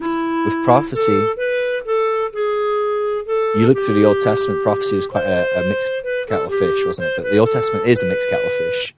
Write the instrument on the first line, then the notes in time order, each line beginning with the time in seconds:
clarinet
0.00 E4
0.92 A4
1.36 B4
1.85 A4
2.32 G#4
3.25 A4
3.73 G4
5.11 C5
6.04 B4
6.28 A4
6.48 G4
6.98 C5
7.22 B4
7.42 A4
7.94 B4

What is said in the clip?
with prophecy. You look through the Old Testament, prophecy was quite a, a mixed kettle of fish, wasn't it? But the Old Testament is a mixed kettle of fish.